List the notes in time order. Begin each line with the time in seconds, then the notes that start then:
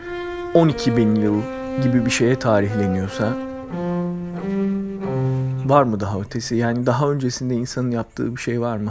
0.00 F4
0.70 A#3
1.35 C4
2.69 B3
3.07 C4
3.70 F3
4.40 G3
5.04 C3